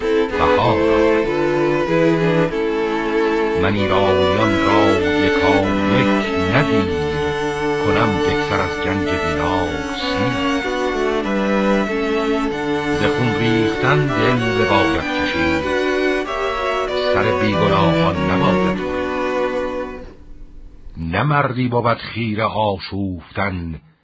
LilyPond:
<<
  \new Staff \with { instrumentName = "violin" } { \time 4/4 \tempo 4 = 96 a'8 b'8 c''4 b'2 | a'2 d''4 e''4 | fis''4 e''2 fis''4~ | fis''2~ fis''8 e''8 fis''4~ |
fis''2 e''2 | fis''2~ fis''8 e''8 fis''4 | g''4 fis''4 e''4 d''8 cis''8 | d''4 cis''4 b'2 | }
  \new Staff \with { instrumentName = "violin" } { \time 4/4 e'8 gis'8 a'2 gis'4 | e'2 b'4. a'8~ | a'4 b'4 a'2~ | a'1 |
cis''4 fis'4 b'4 a'4~ | a'2~ a'8 b'8 cis''4 | b'2 cis''4 b'4~ | b'4 ais'4 fis'2 | }
  \new Staff \with { instrumentName = "viola" } { \time 4/4 c'8 d'8 e'4 f'4 e'8 d'8 | cis'2 fis'4 e'4 | d'8 cis'8 d'4 cis'4 d'4~ | d'1 |
cis'4 d'2 cis'4 | d'4. e'8 fis'8 g'8 fis'8 e'8 | d'8 e'8 fis'4 g'8 fis'4. | g'8 e'8 cis'8 d'16 e'16 d'2 | }
  \new Staff \with { instrumentName = "cello" } { \time 4/4 c'8 b8 a4 d4 e4 | a2 b4 cis'4 | d'4 g4 a4 d4~ | d2 d'4. cis'8 |
b8 ais8 b8 a8 g4 a4 | d2 d'4 ais4 | b8 cis'8 d'4 ais4 b4 | e4 fis4 b2 | }
>>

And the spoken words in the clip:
بهار آورید. من ایرانیان را یکا یک ندیر کنم یکسر از گنج دینار سیر. ز خون ریختن دل به باید کشید. سر بیگناهان نباید برید. نه مردی بود خیر آشوفتن